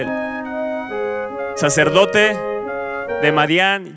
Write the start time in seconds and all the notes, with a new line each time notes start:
0.00 C4 D#4 D#5 G#5
0.44 F#5
0.89 G#3 G#4 C5
1.29 C#4 C#5
1.37 F5
1.55 D#5
1.78 F#3 A#4
2.19 G#3 G#4 C5
2.62 C#4 C#5 F5
3.06 A#3 A#4 G5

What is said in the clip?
él. Sacerdote de Madián